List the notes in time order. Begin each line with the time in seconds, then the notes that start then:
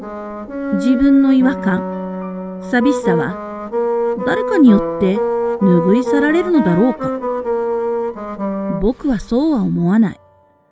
0.00 G#3
0.47 C#4
1.39 F#3
2.78 B3
3.02 A#3
3.26 G#3
3.70 A#3
4.16 B3
4.64 E3
5.13 A#3
5.58 B3
6.04 A#3
6.27 G#3
6.52 D#4
6.98 C4
7.19 B3
7.43 A#3
8.15 G#3
8.37 G3